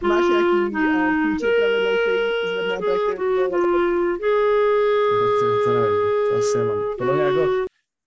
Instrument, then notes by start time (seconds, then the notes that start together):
clarinet
0.01 F4
0.71 D#4
1.40 A#4
2.79 G#4
3.16 F#4
3.49 F4
4.19 G#4
6.97 F#4